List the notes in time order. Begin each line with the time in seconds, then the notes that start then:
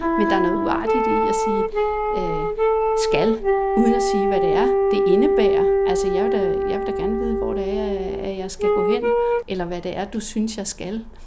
0.00 E4
0.84 A4
1.72 G#4
2.54 A4
3.39 G4
8.59 G#4
8.99 A#4